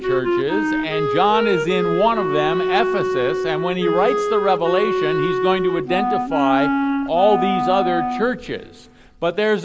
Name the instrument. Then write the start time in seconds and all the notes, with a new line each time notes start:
clarinet
0.00 F#4
0.22 F4
0.45 D#4
0.87 G#4
1.29 A#4
1.66 G#4
2.11 F#4
3.77 G#4
4.61 F#4
5.84 B3
6.26 C#4
7.11 B3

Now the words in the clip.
churches, and John is in one of them, Ephesus, and when he writes the Revelation, he's going to identify all these other churches. But there's